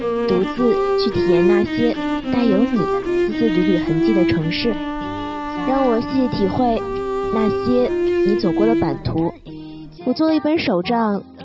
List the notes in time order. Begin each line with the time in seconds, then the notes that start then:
0.00 A#3
0.42 D4
0.57 G4
1.13 F4
1.65 D#4
1.95 D4
2.23 C4
2.75 G4
3.05 F4
3.30 D#4
3.85 E4
4.42 D4
6.76 G4
7.87 F4
8.42 E4